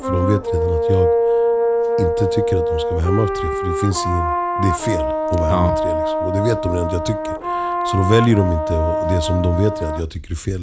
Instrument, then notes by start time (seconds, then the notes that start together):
trombone
0.00 C4
0.41 A#3
3.04 G4
3.93 F4
4.79 D#4
7.42 F4
8.29 D#4